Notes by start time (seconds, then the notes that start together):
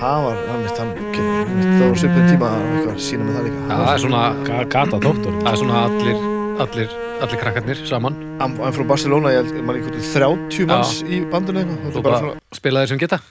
0.00 A#3
0.99 G#3
1.46 F#3
1.93 F3
2.40 D#3
2.90 C#3
4.77 G#3
6.66 A#3
7.65 D#3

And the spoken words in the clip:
það var, mitt, hann, okay, veit, það var svipum tíma að eitthvað sína með það líka. Já Það það var er svona Ga- Gata doktorinn það er svona allir, allir, allir krakkarnir saman. I'm, I'm from Barcelona, ég held- man ekki hvort 30 manns í bandinu eitthvað. Þetta er bara svona, spila þeir sem geta.